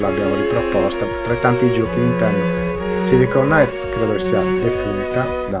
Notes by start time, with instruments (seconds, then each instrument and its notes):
0.00 cello C#4, viola F4, violin G#4 C#5
0.46 cello C4
0.91 cello A#3, violin A#4
1.37 viola F#4
1.84 cello F3, viola G#4, violin B4
2.77 cello F#3, violin A#4
3.25 cello G#3, violin B4
3.66 cello A#3, viola F#4, violin C#5
4.15 cello F#3
4.59 cello B3, violin D#5
5.07 violin B4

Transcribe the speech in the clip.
l'abbiamo riproposta. Tra tanti giochi Nintendo Silicon Knights credo sia defunta da